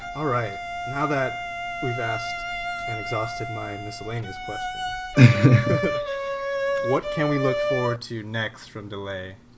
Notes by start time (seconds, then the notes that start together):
0.00 F5
4.22 F#5
5.14 D5
6.06 C#5
7.03 D5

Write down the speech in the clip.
All right. Now that we've asked and exhausted my miscellaneous questions, what can we look forward to next from Delay?